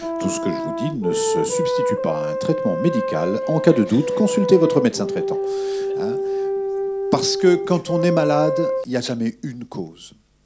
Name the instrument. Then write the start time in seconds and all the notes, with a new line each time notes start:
horn
0.00 E4
1.01 A4
1.48 B4
1.96 C5
3.93 B4
4.92 G4
7.86 C5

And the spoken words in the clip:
tout ce que je vous dis ne se substitue pas à un traitement médical. En cas de doute, consultez votre médecin traitant. Hein. Parce que quand on est malade, il n'y a jamais une cause.